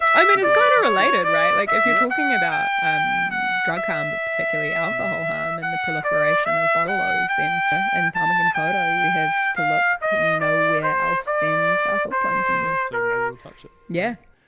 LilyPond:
\new Staff \with { instrumentName = "trumpet" } { \time 4/4 \tempo 4 = 144 e''4 d''4 cis''4 d''4 | e''4 fis''4 g''2 | fis''4 e''2.~ | e''4. fis''4 d''4 e''8~ |
e''8 fis''4 g''2 a''8~ | a''8 g''2~ g''8 f''4 | dis''4 d''4 c''4 d''4~ | d''4 c''2 ais'4 | }